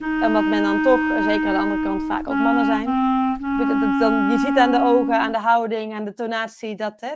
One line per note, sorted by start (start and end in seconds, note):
0.00 2.25 D#4
2.25 2.81 C#4
2.82 3.38 C4
3.39 5.35 C#4